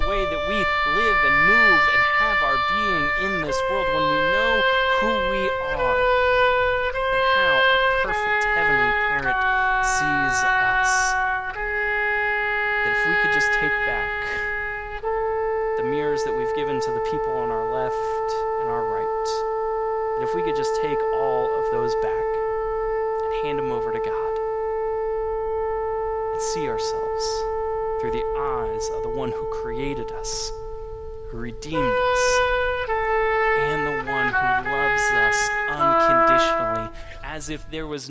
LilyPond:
\new Staff \with { instrumentName = "oboe" } { \time 4/4 \tempo 4 = 52 d''2. c''4~ | c''4 b'4 c''4 gis'4 | fis'2 gis'2~ | gis'4 a'2.~ |
a'1~ | a'1~ | a'2.~ a'8 b'8~ | b'8 a'4 gis'16 fis'16 gis'4 e'4 | }